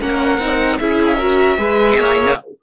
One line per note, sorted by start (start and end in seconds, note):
0.00 0.38 A#3
0.00 0.39 C#4
0.00 0.79 A#4
0.00 0.78 F#5
0.38 0.77 C4
0.38 0.79 D#4
0.78 1.57 C#4
0.78 1.18 E4
0.78 1.18 G#4
0.78 2.36 E5
1.18 1.57 F#4
1.18 1.57 A#4
1.57 1.97 G#3
1.57 2.36 G#4
1.57 1.98 B4
1.97 2.36 A#3
1.97 2.36 C#5